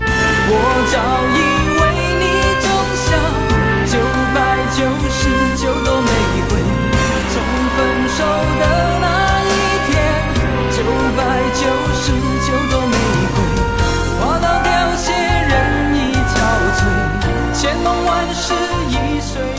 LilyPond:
\new Staff \with { instrumentName = "oboe" } { \time 4/4 \tempo 4 = 108 a'4 b'4 cis''4 d''8 c''8~ | c''4 b'4 a'4 g'4~ | g'4 c''4 ais'2 | c''4 cis''2 c''4 |
cis''2. b'8 ais'8 | b'2 cis''4 b'4 | ais'2 fis'4 gis'4~ | gis'4 fis'2. | }